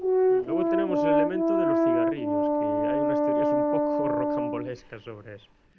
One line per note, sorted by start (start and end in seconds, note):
0.00 0.43 F#4
0.46 0.87 E4
0.87 1.30 D4
1.30 2.15 E4
2.16 4.73 D4